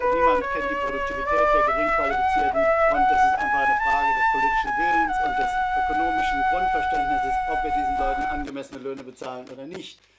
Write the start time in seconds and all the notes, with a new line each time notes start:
0.00 B4
0.41 C#5
1.26 D5
1.67 E5
2.10 F#5
2.53 E5
2.94 F#5
3.36 G#5
3.79 A5
4.64 G#5
5.07 F#5